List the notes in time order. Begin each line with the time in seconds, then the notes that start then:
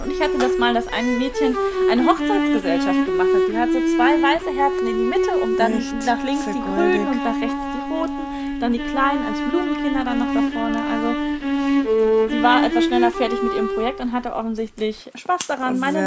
0.04 F#4
0.88 B4
1.33 A4
1.53 G4
1.73 F#4
1.98 E4
2.17 D4
2.63 C#4
3.06 F#4
3.51 E4
4.41 F#4
5.69 C#4
8.76 D4
10.06 C#4
10.51 D4
11.41 C#4
11.84 A3
12.29 D4
12.70 E4
12.90 F4
13.13 G4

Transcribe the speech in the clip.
Und ich hatte das mal, dass ein Mädchen eine Hochzeitsgesellschaft gemacht hat. Die hat so zwei weiße Herzen in die Mitte und dann Echt? nach links die grünen und nach rechts die roten. Dann die kleinen als Blumenkinder dann noch da vorne. Also Sie war etwas schneller fertig mit ihrem Projekt und hatte offensichtlich Spaß daran, meine Sehr-